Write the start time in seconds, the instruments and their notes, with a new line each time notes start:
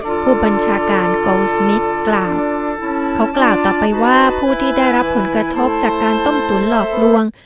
0.00 bassoon D3, oboe A4, flute D5
0.06 clarinet F4
2.23 bassoon D4
2.77 bassoon C#4, clarinet E4, flute A5
3.32 bassoon D4, clarinet F4, oboe D5
3.88 bassoon D#4, clarinet F#4, oboe B4
4.43 clarinet E4, bassoon E4, flute G#5
5.00 bassoon E3
5.53 bassoon A3, oboe C5, flute A5
6.65 clarinet A4, flute E5
6.90 bassoon B3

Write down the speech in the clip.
ผู้บัญชาการ Goldsmith กล่าว เขากล่าวต่อไปว่าผู้ที่ได้รับผลกระทบจากการต้มตุ๋นหลอกลวง